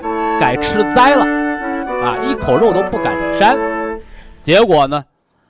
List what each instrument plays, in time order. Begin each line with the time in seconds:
0.00 bassoon A3, clarinet E4, oboe C#5, flute A5
0.52 bassoon D3, clarinet D4, oboe A4, flute F#5
1.05 bassoon D4
1.59 bassoon C#4, clarinet E4
1.85 bassoon B3, clarinet F#4, oboe D5
2.12 bassoon A3, oboe C#5
2.36 bassoon G#3, clarinet B3, oboe B4, flute E5
2.63 bassoon F#3, oboe A4, flute D5
2.91 bassoon E3, clarinet E4, oboe G#4, flute C#5
3.19 flute D5
3.43 bassoon A3, oboe A4, flute C#5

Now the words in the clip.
改吃斋了，啊，一口肉都不敢沾，结果呢，